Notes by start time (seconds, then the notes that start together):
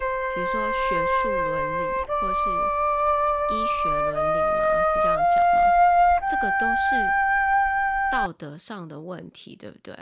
0.00 C5
2.07 D5
4.13 D#5
5.16 F5
6.20 G5